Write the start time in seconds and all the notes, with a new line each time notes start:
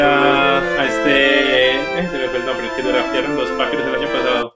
0.00 C4 E4 G4 C5
0.39 F3 F4 A4
0.62 B4 D5
0.79 A3 E4 C5 E5
1.19 D4 A4 D5 F5
1.60 E4 G4 C5 G5
2.00 F4 A5
2.64 E4
2.81 D4 E4 E5
3.05 C#4
3.24 D4 F4 A4
3.45 C4
3.64 A#3 D5
4.03 E4 G5
4.26 D4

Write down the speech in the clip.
a, a este, se me fue el nombre, el que draftearon los Packers el año pasado,